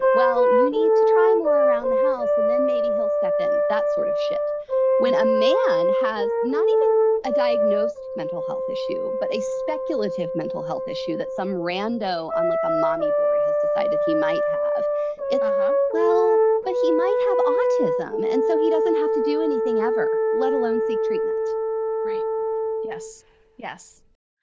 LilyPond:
\new Staff \with { instrumentName = "horn" } { \time 4/4 \tempo 4 = 83 c''8 b'8 a'4 d''8 c''8 d''4~ | d''2~ d''8 c''4.~ | c''8 ais'8 a'4 d''4 c''4~ | c''1~ |
c''4 e''4 d''2~ | d''4 cis''4 a'4 b'4~ | b'4 a'2.~ | a'1 | }